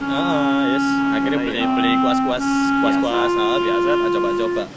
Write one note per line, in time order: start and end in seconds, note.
0.00 1.54 C#4
1.56 2.34 C4
2.35 3.09 C#4
3.09 4.65 F4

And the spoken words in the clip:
ah, yes. Akhirnya Karena beli ya beli kuas-kuas kuas-kuas ah, biasa tak coba-coba.